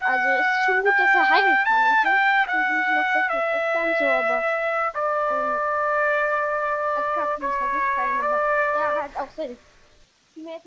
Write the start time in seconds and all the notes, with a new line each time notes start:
0.00 F#5
0.84 G5
1.65 A5
2.05 G5
2.47 F#5
3.29 E5
4.94 D5
7.40 C#5
8.22 D5